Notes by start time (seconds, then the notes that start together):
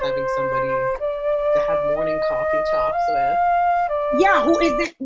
0.00 C5
0.99 D5
1.95 D#5
2.92 F5
3.88 D5